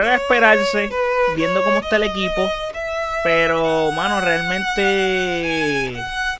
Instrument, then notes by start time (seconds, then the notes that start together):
violin
0.02 C#5
0.90 B4
1.38 C#5
1.82 D#5
2.74 E5
3.63 F#5
5.43 G#5
5.94 F#5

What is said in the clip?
era esperarse, viendo cómo está el equipo. Pero, mano, realmente